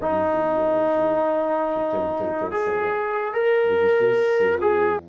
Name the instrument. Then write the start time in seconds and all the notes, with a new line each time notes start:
trombone
0.01 D#4
2.51 G#4
3.33 A#4
4.61 G#4